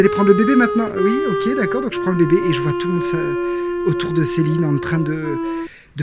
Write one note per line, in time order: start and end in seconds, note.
0.01 0.93 G#4
0.93 1.87 G4
1.90 5.20 F4
5.20 5.67 E4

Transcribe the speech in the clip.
allez prendre le bébé maintenant Oui, ok, d'accord, donc je prends le bébé et je vois tout le monde autour de Céline en train de, de